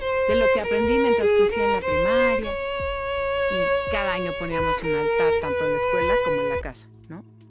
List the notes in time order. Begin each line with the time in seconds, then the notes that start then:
0.00 C5
0.63 A#4
1.21 G#4
1.50 A#4
1.81 C5
2.43 C#5
4.50 B4
4.83 A#4
5.41 B4